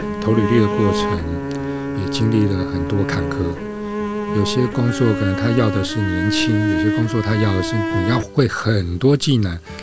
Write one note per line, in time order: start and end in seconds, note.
0.00 1.18 G#3
1.19 3.55 C#3
3.58 4.72 G#3
4.72 5.88 C#4
5.88 7.04 D#4
7.04 8.22 E4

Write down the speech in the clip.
投履历的过程。也经历了很多坎坷，有些工作可能他要的是年轻，有些工作他要的是你要会很多技能。